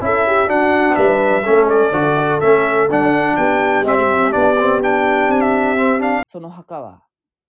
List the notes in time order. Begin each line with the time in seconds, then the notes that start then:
0.00 C#4 E4 A4 E5
0.27 G4
0.46 D4 F#4 F#5
0.95 G3 B4 E5
1.43 A3 C#4 A4
1.69 D5
1.91 D3 F#4
2.40 A3 C#4 E5
2.89 D4 F#5
3.36 B3 G4 G5
3.85 C4 E5
4.31 B3 D4 D5
4.59 C4
4.82 D4 G5
5.28 C4 G#5
5.40 E5
5.76 C4
5.99 D4 F5